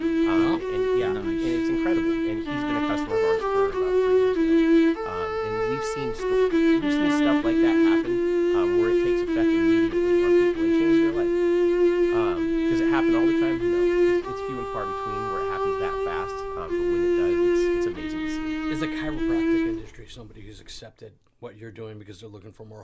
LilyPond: \new Staff \with { instrumentName = "viola" } { \time 4/4 \tempo 4 = 97 e'4 fis'4 e'2 | d'4 a'8 g'8 fis'4 e'4 | a'2 fis'8 e'8 d'4 | e'4 f'2 e'4 |
f'4 e'4 f'2 | e'2 f'4 g'4~ | g'2. f'4~ | f'4 dis'2 e'4 | }